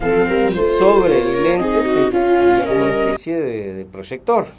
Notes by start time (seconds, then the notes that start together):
0.00 F3 C4 A4 F5
0.28 G3 A#4
0.52 A3 F4 C5
1.08 A#3 C#5
1.32 A#4
1.57 C4 D#4 G#4 D#5
1.84 F#4
2.11 C#4 F4 F5
2.63 G3 A#4 D#5